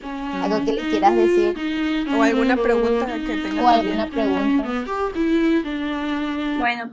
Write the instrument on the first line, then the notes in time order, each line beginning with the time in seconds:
viola
0.02 C#4
0.78 D#4
1.03 F4
1.55 D#4
2.06 C#4
2.31 C4
2.55 A#3
3.07 D#4
4.12 C#4
4.63 B3
4.86 G4
5.15 E4
5.63 D4